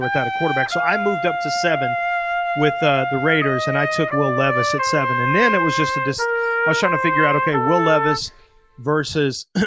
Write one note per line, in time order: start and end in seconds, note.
0.00 0.68 G5
0.70 3.41 F5
3.41 4.09 D#5
4.10 4.78 D5
4.78 6.15 C5
6.18 6.83 A#4
6.83 7.51 C5
7.52 8.21 A4